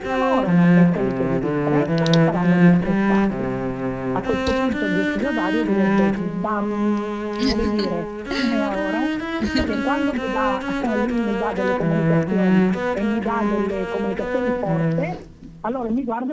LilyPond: \new Staff \with { instrumentName = "cello" } { \time 4/4 \tempo 4 = 127 c'4 f4 c4 d4 | e4 f4 g4 c4~ | c4 c'4 d'4 dis'4 | g4 gis2.~ |
gis4. cis'4 dis'4 e'8 | dis'8 cis'4 c'4 cis'8 b8 ais8~ | ais8 b8 e4 fis4 b8 ais8 | gis4 ais4 b4 e4 | }